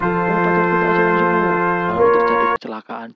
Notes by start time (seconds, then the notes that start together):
0.00 F3 F4 A4 C5
1.95 A#3 A#4 C#5